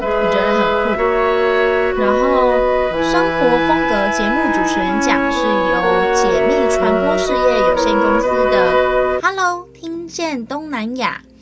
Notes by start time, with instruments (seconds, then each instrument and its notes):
0.00 bassoon G#3, clarinet G#4, oboe B4, flute E5
0.96 bassoon A#3, clarinet F#4, oboe C#5
1.94 bassoon B3, oboe B4, flute D#5
2.90 bassoon E3, clarinet E4, flute G#5
3.88 bassoon E4
4.35 bassoon D#4
4.86 bassoon C#4, oboe C#5
5.33 bassoon B3
5.81 bassoon A#3, clarinet F#4, flute F#5
6.31 flute E5
6.78 bassoon F#3, oboe A#4
7.26 bassoon B3, oboe B4, flute D#5
7.74 clarinet E4, oboe A#4, flute C#5
8.22 clarinet F#4, oboe B4, flute D#5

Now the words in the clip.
我觉得很酷。然后，生活风格节目主持人奖是由姐妹传播事业有限公司的 “Hello 听见东南亚”